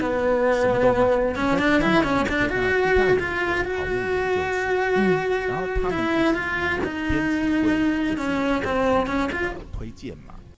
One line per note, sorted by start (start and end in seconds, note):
0.00 1.35 B3
1.35 1.58 C#4
1.58 1.81 D4
1.81 2.03 E4
2.03 2.26 C#4
2.29 2.49 D4
2.49 3.17 F#4
3.19 3.64 F4
3.64 5.90 F#4
5.90 6.33 E4
6.33 6.79 F4
6.84 8.17 D#4
8.17 8.62 C#4
8.64 9.06 C4
9.06 9.29 C#4
9.32 9.55 F4